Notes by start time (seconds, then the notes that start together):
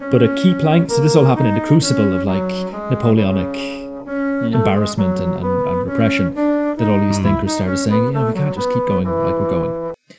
0.00 C#4
0.88 A#3
1.35 D#4
1.81 C#4
2.27 F#3
2.71 G#3
3.14 C#3
4.05 C#4
4.52 A3
4.72 G#3
4.96 F#3
5.40 B3
5.85 C#4
6.35 D4
6.77 D#4
7.23 E4
7.45 D#4
7.64 C#4
7.89 B3
8.13 A3
8.34 F#3
8.55 B3
9.04 E3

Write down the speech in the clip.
but a key plank, so this all happened in the crucible of like Napoleonic Hmm. embarrassment and, and, and repression that all these thinkers started saying, you know, we can't just keep going like we're going.